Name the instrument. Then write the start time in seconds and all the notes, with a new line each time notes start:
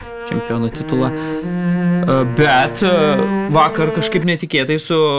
cello
0.01 A#3
0.73 D#3
1.42 F3
2.10 A#2
2.83 G3
3.51 A3